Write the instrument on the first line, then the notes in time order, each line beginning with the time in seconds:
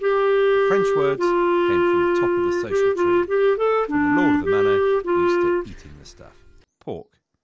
clarinet
0.00 G4
1.17 F4
2.68 G4
2.95 F4
3.27 G4
3.57 A4
3.87 D4
4.43 G4
5.04 F4